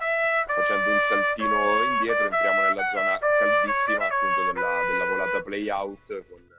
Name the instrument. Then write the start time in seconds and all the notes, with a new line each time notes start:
trumpet
0.00 E5
0.48 D5
1.39 C#5
2.08 D5
2.31 E5
2.77 F#5
2.96 E5
3.21 D5
3.67 C#5
3.87 D5
4.00 E5
4.10 C#5
4.56 B4